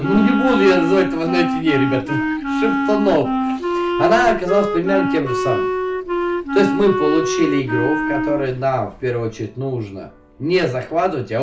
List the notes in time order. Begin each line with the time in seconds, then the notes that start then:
0.00 C#4
1.23 C4
1.62 C#4
2.04 D#4
2.40 C#4
3.20 C4
3.59 F4
4.45 G#4
4.81 C#4
5.23 F#4
6.05 F4
6.44 C#4
6.83 F#4
7.64 D#4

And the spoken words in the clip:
Ну не буду я называть этого на не, ребята, шептунов. Она оказалась примерно тем же самым. То есть мы получили игру, в которой нам в первую очередь нужно не захватывать, а